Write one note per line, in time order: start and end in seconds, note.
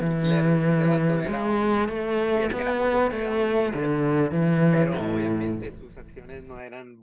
0.00 1.24 E3
1.27 1.88 G#3
1.88 2.50 A3
2.52 3.11 B3
3.11 3.73 A3
3.73 4.31 D3
4.31 4.93 E3
4.98 5.60 A2